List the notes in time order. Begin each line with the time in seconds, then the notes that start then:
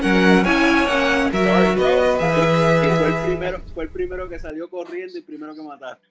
0.00 F#3 C#4 A#4 F#5
0.43 C#4 E4 C#5 G#5
0.86 A#3 C#4 F#5
1.32 F#3 F#4 A#4 E5
1.75 B3 B4 D#5
2.18 E3 G#4 E5